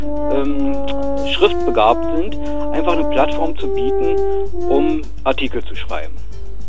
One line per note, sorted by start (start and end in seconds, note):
0.00 0.45 D4
0.47 1.36 C#4
1.36 1.79 F4
1.79 2.24 E4
2.26 3.58 D4
3.58 4.48 G4
4.52 4.96 F4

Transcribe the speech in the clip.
ähm, schriftbegabt sind, einfach eine Plattform zu bieten, um Artikel zu schreiben.